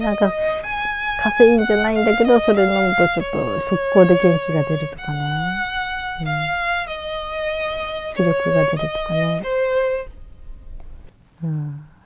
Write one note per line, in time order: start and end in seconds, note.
0.00 0.63 D#5
0.63 1.58 G#5
1.58 1.89 F#5
1.95 2.24 F5
2.24 2.56 D#5
2.56 3.19 F5
3.19 4.95 C#5
4.98 6.25 F#5
6.25 6.86 F5
6.86 8.14 D#5
8.16 8.76 C#5
8.76 9.40 D#5
9.43 10.07 C5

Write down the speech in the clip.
なんかカフェインじゃないんだけどそれ飲むとちょっと速攻で元気が出るとかね、うん、気力が出るとかね、うん、